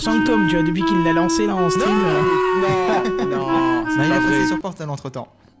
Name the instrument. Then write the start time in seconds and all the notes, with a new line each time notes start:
clarinet
0.02 D#4
0.77 E4
1.53 F#4
3.45 E4
3.83 D#4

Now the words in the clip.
Sanctum, tu vois, depuis qu'il l'a lancé là en Non, stream. mais non, non, c'est Bah, il est passé sur Portal entre temps.